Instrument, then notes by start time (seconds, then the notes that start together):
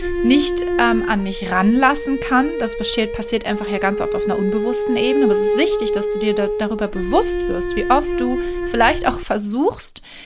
viola
0.00 F4
1.16 A#4
3.46 G#4
6.93 F4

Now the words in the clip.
nicht ähm, an mich ranlassen kann. Das passiert, passiert einfach ja ganz oft auf einer unbewussten Ebene. Aber es ist wichtig, dass du dir da, darüber bewusst wirst, wie oft du vielleicht auch versuchst,